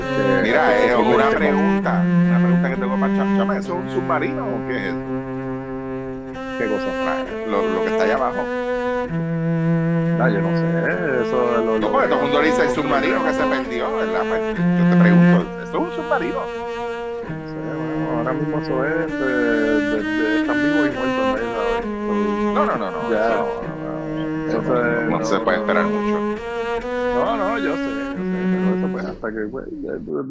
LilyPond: \new Staff \with { instrumentName = "cello" } { \time 4/4 \tempo 4 = 66 c'8 b8 a8 g8 f4 g4 | c2. c'4 | a4 b4 e2 | a4 b4 c'4 a4 |
f4 ais2 dis4~ | dis4 d'4 dis'8 d'8 c'8 ais8 | gis4 ais4 dis2 | gis4 ais8 b8 cis'4 fis4 | }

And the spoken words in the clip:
es eh, que- Mira, esto eh, una pasa. pregunta, una pregunta que tengo para Cha- Chama, ¿eso es un submarino o qué es eso? ¿Qué cosa? Lo, lo que está allá abajo. No, yo no sé, eso lo, No, porque todo el mundo le dice el submarino que se perdió, ¿verdad? Pues te- yo te pregunto, ¿eso es un submarino? No sé, mano, ahora mismo eso es, este, de- de- están vivos y muertos, nadie sabe. So, No, no, no, no, Ya. eso no, no, eso Eso no, no- es- no no, se puede esperar mucho. no, no, yo sé, yo sé, pero eso pues hasta que, pues,